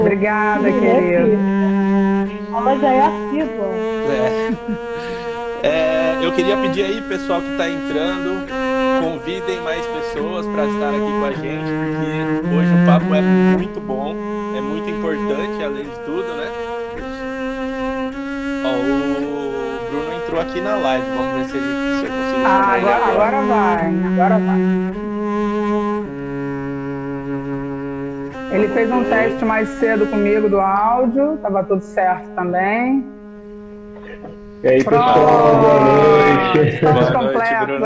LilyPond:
\new Staff \with { instrumentName = "cello" } { \time 4/4 \tempo 4 = 53 gis4 g4 gis4 a4 | ais4 c'4 cis'4. c'8 | ais4 gis4 dis4 f8 fis8 | gis2 ais4 c'4 |
cis'4 ais4 c'4 cis'8 c'8 | ais8 gis8 fis4 gis4 cis4~ | cis4 c'4 cis'4 gis4~ | gis2. cis4 | }